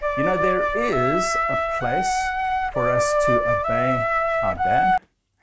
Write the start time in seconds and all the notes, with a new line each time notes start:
0.01 D5
0.91 E5
1.80 F#5
2.74 D5
3.63 E5
4.56 F#5